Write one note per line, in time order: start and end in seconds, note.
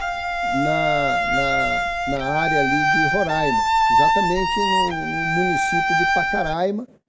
0.00 2.18 F5
2.19 3.28 G5
3.28 4.35 A5
4.35 4.89 A#5
4.90 6.54 G5